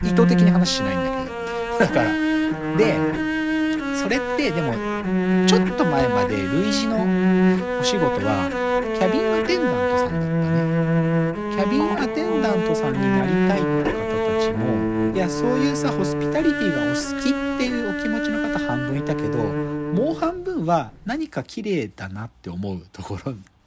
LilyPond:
\new Staff \with { instrumentName = "cello" } { \time 4/4 \tempo 4 = 95 f4 c'4 ais4 dis'4 | dis4 dis'4 cis'8 b8 ais8 gis8 | fis4 b4 cis'4 fis4 | b4 cis'8 b8 a4 b4 |
e2 gis4 a4~ | a8 g8 fis8 d8 a4 a,4 | d2 d'4 cis'4 | d'2 d2 | }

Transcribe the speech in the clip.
意図的に話しないんだけど。だから。で、それってでも、ちょっと前まで類似のお仕事は、キャビンアテンダントさんだったね。キャビンアテンダントさんになりたいって方たちも、いや、そういうさ、ホスピタリティがお好きっていうお気持ちの方半分いたけど、もう半分は何か綺麗だなって思うところ。